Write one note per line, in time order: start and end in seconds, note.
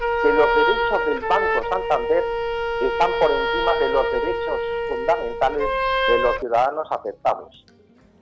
0.00 1.20 A#4
1.21 1.61 A4
1.61 5.58 A#4
5.58 6.38 C5